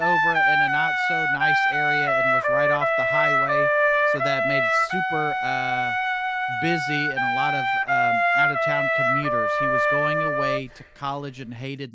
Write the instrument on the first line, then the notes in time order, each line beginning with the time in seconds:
trumpet
0.00 A5
0.35 G5
0.68 F#5
1.39 G5
1.73 F#5
2.07 E5
2.43 D5
2.80 E5
3.47 D5
4.19 E5
4.89 F#5
7.15 G5
7.87 F5
8.53 E5
9.23 D5